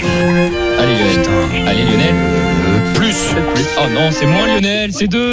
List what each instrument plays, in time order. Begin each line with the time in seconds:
0.00 cello F3, viola F4, violin C5 G#5
0.49 cello A#3, violin D5 G5
0.99 cello C4, viola E4, violin C5
1.26 violin F5
1.50 cello F3, viola C4, violin A4
3.11 cello A#3, viola D4, violin A#4
3.61 cello D#4, viola D#4, violin G5
3.89 cello D4
4.10 cello C4, violin C5 A5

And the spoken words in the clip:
Allez, Lionel. Putain. Allez, Lionel. Euh, plus. Oh non, c'est moins Lionel, c'est deux.